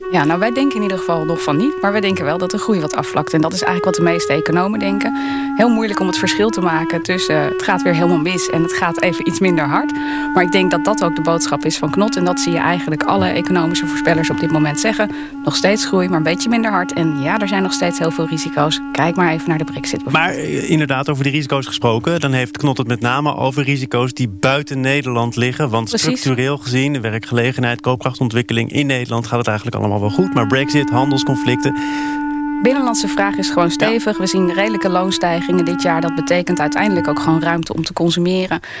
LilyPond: \new Staff \with { instrumentName = "clarinet" } { \time 4/4 \tempo 4 = 51 fis'2. gis'4 | cis'4 dis'8 e'8 fis'8 cis'8 fis'8 e'8 | d'2 cis'4 d'4~ | d'4 cis'2.~ |
cis'2 d'2~ | d'1~ | d'4. cis'8 d'2~ | d'4 e'4 cis'4 d'4 | }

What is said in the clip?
Ja, nou wij denken in ieder geval nog van niet. Maar wij denken wel dat de groei wat afvlakt. En dat is eigenlijk wat de meeste economen denken. Heel moeilijk om het verschil te maken tussen het gaat weer helemaal mis en het gaat even iets minder hard. Maar ik denk dat dat ook de boodschap is van Knot. En dat zie je eigenlijk alle economische voorspellers op dit moment zeggen. Nog steeds groei, maar een beetje minder hard. En ja, er zijn nog steeds heel veel risico's. Kijk maar even naar de Brexit. Maar eh, inderdaad, over die risico's gesproken. Dan heeft Knot het met name over risico's die buiten Nederland liggen. Want structureel gezien, werkgelegenheid, koopkrachtontwikkeling in Nederland gaat het eigenlijk allemaal wel goed. Maar Brexit, handelsconflicten. Binnenlandse vraag is gewoon stevig. We zien redelijke loonstijgingen dit jaar. Dat betekent uiteindelijk ook gewoon ruimte om te consumeren.